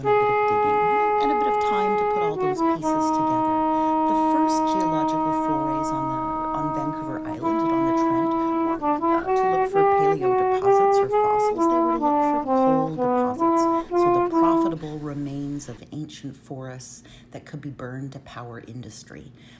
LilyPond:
\new Staff \with { instrumentName = "saxophone" } { \time 4/4 \tempo 4 = 130 gis'1~ | gis'4 fis'8 e'8 dis'2~ | dis'1~ | dis'1 |
e'2. d'8 e'8 | fis'4 g'4 fis'4 g'4 | gis'4 e'4 d'4 c'4 | b4 e'4 f'4 e'4 | }